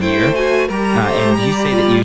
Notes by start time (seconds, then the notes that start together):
0.00 A3 E4 C5 G5
0.34 F#4 G#5
0.67 G3 G4 A#4 A#5
1.02 A3 C5
1.35 G3 D5
1.71 F4